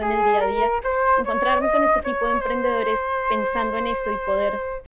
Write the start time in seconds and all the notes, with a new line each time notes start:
0.01 G#4
0.40 A#4
0.83 C5
1.24 C#5
1.61 D#5
2.03 C#5
2.41 C5